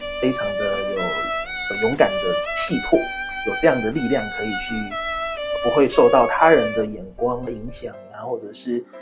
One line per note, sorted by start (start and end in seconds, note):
0.00 0.96 D5
0.96 1.45 E5
1.45 1.94 F#5
1.99 2.45 D5
2.45 2.69 E5
2.70 2.94 F#5
2.94 3.92 G5
3.95 4.90 F#5
4.90 5.37 E5
5.37 5.86 D5
5.91 6.38 C#5
6.38 6.87 D5